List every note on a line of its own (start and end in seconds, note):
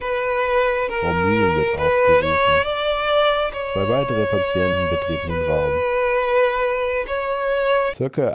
0.00 0.88 B4
0.88 1.76 A#4
1.77 2.21 B4
2.21 2.63 C#5
2.63 3.51 D5
3.53 5.29 C#5
5.29 7.05 B4
7.07 7.94 C#5